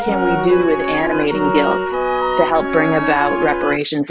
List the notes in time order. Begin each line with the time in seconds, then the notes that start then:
0.00 F#3 C#4 A#4 F#5
0.35 F#4
0.48 B4 G#5
0.67 C#3 C#5
0.98 F4
1.09 B4
1.27 F#3 F#4 A#4 A#5
1.89 B3 D#5 G#5
2.20 A#5
2.53 C#4 C#5 G#5
2.85 D#4
3.13 C#3 F4
3.47 B4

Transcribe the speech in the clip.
can we do with animating guilt to help bring about reparations